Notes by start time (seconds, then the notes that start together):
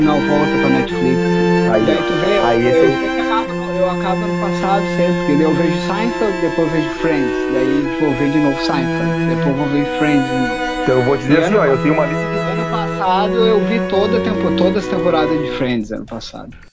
0.00 G3 E4 A#4 G5
0.86 F3 F4 A4 A5
1.72 A#3 D5 G5
2.60 C4 E4 C5
3.46 F3 F4 A5
6.09 E4
6.95 D#4 F#4 B4
7.80 E4 G#5
8.71 E3
9.55 B3 D#4 F#5
11.29 E3 G#4 E5
13.04 F#3 F#4 C#5
13.91 F#2 A#4
14.35 E4
14.76 B2 D#4 F#4 B4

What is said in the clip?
não volta pra Netflix? Aí, Daí ó. tu vê, Aí eu, esse- sempre acabo no, eu acabo no passado sempre. Eu vejo Seinfeld, depois eu vejo Friends. Daí vou ver de novo Seinfeld. Depois vou ver Friends de novo. Então eu vou te dizer E assim, ano- ó, eu tenho uma lista de Ano passado eu vi toda tempo, todas as temporadas de Friends ano passado.